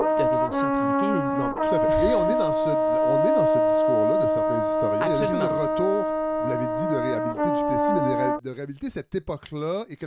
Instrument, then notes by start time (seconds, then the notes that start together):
trombone
0.00 D#4
0.50 C#4
1.57 D#4
7.35 D4